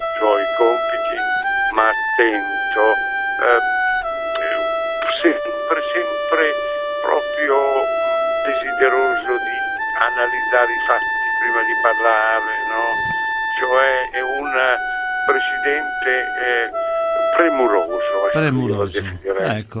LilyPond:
\new Staff \with { instrumentName = "clarinet" } { \time 4/4 \tempo 4 = 104 e''2 fis''8 g''8 a''4 | g''2 fis''4 e''4~ | e''4 d''2.~ | d''4 e''2 f''4 |
g''4 a''2.~ | a''1~ | a''8 g''8 fis''2.~ | fis''4 e''2 d''4 | }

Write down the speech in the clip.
suoi compiti, ma attento, eh, sempre, sempre proprio desideroso di analizzare i fatti prima di parlare, no? cioè è un presidente eh, premuroso. Premuroso. Ecco.